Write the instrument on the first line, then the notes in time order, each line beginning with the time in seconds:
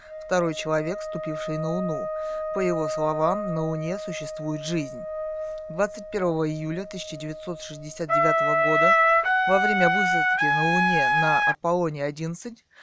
trumpet
0.00 D#5
8.08 E5
9.24 F#5
10.37 G#5